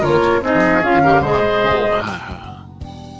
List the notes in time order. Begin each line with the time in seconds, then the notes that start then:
0.00 A#3 F4 A#4 C#5
0.41 C4 D#4 G#4 D#5
0.83 C#4 F4 F5
1.02 G4 A#4
1.21 G#3 G#4 C5 D#5